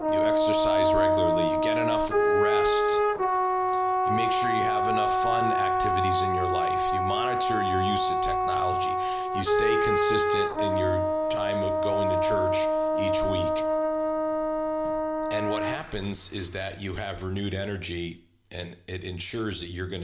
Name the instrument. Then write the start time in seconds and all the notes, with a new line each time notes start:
trombone
0.00 D#4
2.11 G#4
3.18 F#4
9.45 G#4
10.54 D#4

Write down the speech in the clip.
You exercise regularly. You get enough rest. You make sure you have enough fun activities in your life. You monitor your use of technology. You stay consistent in your time of going to church each week. And what happens is that you have renewed energy and it ensures that you're going